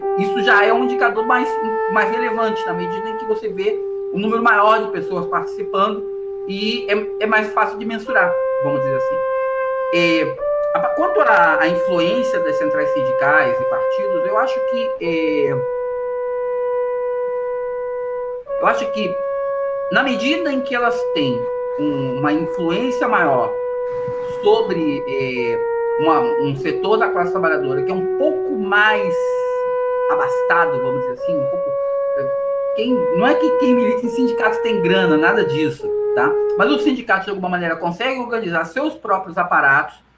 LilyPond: \new Staff \with { instrumentName = "horn" } { \time 4/4 \tempo 4 = 52 g'4 a'2 g'4~ | g'2. c''4~ | c''4 d''4 c''2~ | c''4 b'2. |
cis''2 b'2~ | b'2 ais'4 fis'4~ | fis'4 b'2 cis''4~ | cis''8 b'4 ais'4. gis'4 | }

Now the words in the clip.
isso já é um indicador mais, mais relevante, na medida em que você vê um número maior de pessoas participando e é, é mais fácil de mensurar, vamos dizer assim. Quanto à, à, influência das centrais sindicais e partidos, eu acho que é, eu acho que na medida em que elas têm um, uma influência maior sobre é, uma, um setor da classe trabalhadora que é um pouco mais abastado, vamos dizer assim, um pouco. É, quem, não é que quem milita em sindicatos tem grana, nada disso, tá? Mas os sindicatos, de alguma maneira, conseguem organizar seus próprios aparatos,